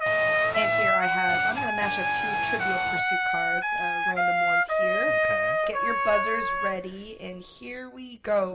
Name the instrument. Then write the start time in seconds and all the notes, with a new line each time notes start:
trumpet
0.00 D#5
0.53 E5
1.01 F#5
1.55 G#5
2.59 F#5
3.61 G#5
4.15 F5
4.68 D#5
5.73 C#5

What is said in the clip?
And here I have, I'm going to mash up two Trivial Pursuit cards, uh, random ones here. Okay. Get your buzzers ready, and here we go.